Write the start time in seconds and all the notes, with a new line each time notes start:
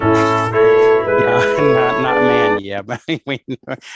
0.00 A2 C#4 E4 A4
0.51 A3 E4 A4 C#5
1.04 G#3 B4
1.55 A3 C#5
1.84 A4
2.06 B3 D4 G#4 D5